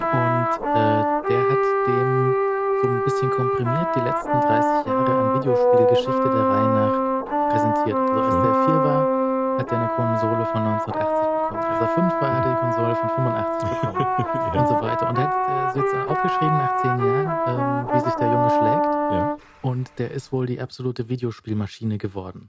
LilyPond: \new Staff \with { instrumentName = "trombone" } { \time 4/4 \tempo 4 = 99 e'4 d'4 g'2~ | g'2 e'4 d'4 | c'4 b4 c'2 | d'4 c'2. |
e'2 dis'4 e'4~ | e'2. fis'8 e'8 | d'8 e'8 fis'4 g'8 fis'4. | g'8 e'8 cis'8 d'16 e'16 d'2 | }